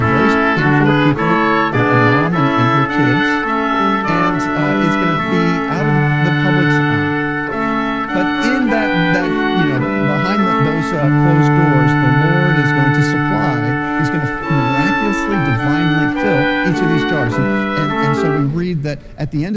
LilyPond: <<
  \new Staff \with { instrumentName = "oboe" } { \time 4/4 \tempo 4 = 104 a'4. b'8 cis''4 d''4 | e''4 fis''4 e''4 d''8 e''8~ | e''2 fis''2~ | fis''4 e''4 fis''4 g''4 |
fis''4 e''2 fis''4~ | fis''1~ | fis''4 a''4. g''8 fis''4 | g''4 fis''4 e''2 | }
  \new Staff \with { instrumentName = "trumpet" } { \time 4/4 e'4 fis'8 gis'8 a'4 gis'4 | a'1 | b'4 a'2.~ | a'2. b'4 |
fis'4 b'4 a'2~ | a'1~ | a'1 | b'4 fis'4 b'4 a'8 g'8 | }
  \new Staff \with { instrumentName = "clarinet" } { \time 4/4 cis'4 d'4 e'4 d'4 | e'4 d'4 cis'4 d'4~ | d'4 cis'4 d'2~ | d'4 cis'4 d'2~ |
d'2 cis'4 d'4~ | d'1~ | d'4 e'8 d'8 e'4 d'4~ | d'2. cis'4 | }
  \new Staff \with { instrumentName = "double bass" } { \time 4/4 a4 d4 a4 b4 | cis'4 d'4 a8 g8 fis4 | g4 a4 d2~ | d4 a4 d'8 cis'8 b4 |
a4 g4 a4 d4~ | d1 | d'4 cis'2 d'4 | b4 a4 g4 a4 | }
>>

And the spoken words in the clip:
very handful of people, uh, a mom and, and her kids. And uh, it's going to be out of the, the public's eye. But in that, that you know, behind the, those uh, closed doors, the Lord is going to supply. He's going to miraculously, divinely fill each of these jars. And, and, and so we read that at the end